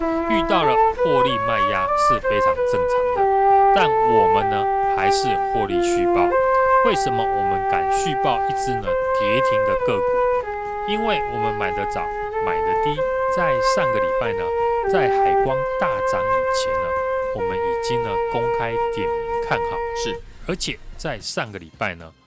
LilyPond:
\new Staff \with { instrumentName = "flute" } { \time 4/4 \tempo 4 = 95 e'4 a'8 b'8 cis''4 d''8 c''8 | b'4 g'4 a'4 g'4~ | g'4 f'4 c''4 g'4~ | g'2 c''4. b'8~ |
b'8 gis'2. a'8~ | a'8 c''2 ais'4 g'8~ | g'8 c''2. ais'8~ | ais'1 | }